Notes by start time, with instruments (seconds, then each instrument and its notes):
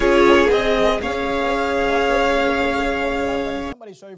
0.00 cello C#4, viola F4, violin G#4 C#5
0.50 cello C4, viola G#4, violin D#5
1.01 cello C#4, violin C#5 F5